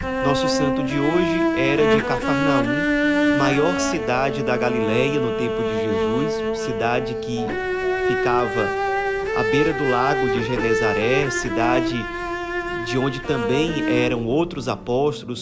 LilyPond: \new Staff \with { instrumentName = "cello" } { \time 4/4 \tempo 4 = 136 c'2 e'2 | a8 b8 cis'4 d'2 | cis'4 a2.~ | a1~ |
a4 fis'2 g'4~ | g'4 a'4 g'4. a'16 ais'16 | a'4 g'8 f'8 e'4 f'4~ | f'2 ais4 dis'4 | }